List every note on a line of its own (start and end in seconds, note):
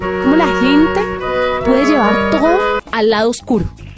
0.00 1.20 F#3
0.00 1.80 F#4
0.00 1.19 A#4
0.00 1.20 C#5
1.19 1.62 B3
1.19 1.59 B4
1.19 1.60 D#5
1.60 1.80 A#3
1.60 2.43 C#5
1.60 2.00 E5
1.80 2.00 G#3
1.80 2.00 G#4
2.00 2.41 G3
2.00 2.41 A#4
2.00 2.80 D#5
2.41 2.80 G#3
2.41 2.80 G#4
2.41 2.80 B4